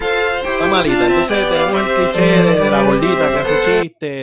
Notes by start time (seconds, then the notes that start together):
0.00 F4 A4 C5 F5
0.43 E4 G4 G5
0.84 D4 F4 F5 A5
1.07 C4 E5
1.28 B3 G4 D5 G5
1.53 F5
1.71 C4 C5 E5
2.13 F3 A4 D5
2.57 G3 G4 B4
2.98 C4 C5 E5
3.42 B3 A4 F#5
3.65 A3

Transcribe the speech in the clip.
Está malita. Entonces tenemos el cliché de, la gordita que hace chiste.